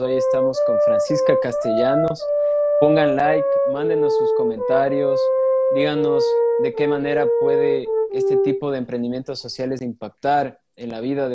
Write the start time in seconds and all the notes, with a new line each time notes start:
0.00 C5
0.53 D5
1.07 C5
1.49 D5
1.62 E5
2.19 D5
3.21 C#5
3.74 A4
4.57 B4
4.86 C5
5.92 A#4
6.74 A4
7.01 A#4
7.84 A4
8.09 G4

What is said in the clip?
Hoy estamos con Francisca Castellanos. Pongan like, mándenos sus comentarios, díganos de qué manera puede este tipo de emprendimientos sociales impactar en la vida de